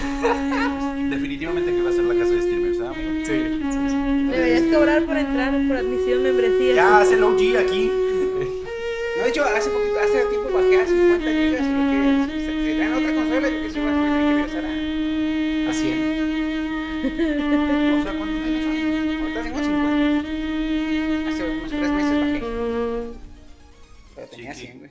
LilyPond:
\new Staff \with { instrumentName = "viola" } { \time 4/4 \tempo 4 = 83 cis'2 f'2 | dis'4 cis'4 e'4 cis'4 | fis'1 | ais'4 gis'4. fis'8 f'8 dis'8 |
cis'4 dis'2 d'4 | dis'1 | d'4 dis'2 d'4 | dis'2 d'4 ais4 | }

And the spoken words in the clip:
Definitivamente que va a ser la casa de streamers, ¿eh, amigo? Sí, sí, sí. Entonces, Deberías cobrar por entrar por admisión membresía. Ya hace el OG aquí. No, de hecho, hace poquito, hace tiempo bajé a 50 gigas y yo que si se, se traen otra consola, yo que sí voy a, voy a tener que regresar a, A 100. O sea, ¿cuánto tienes ahorita? Ahorita tengo 50. Hace unos tres meses bajé. Pero tenía Chiqui, 100, güey.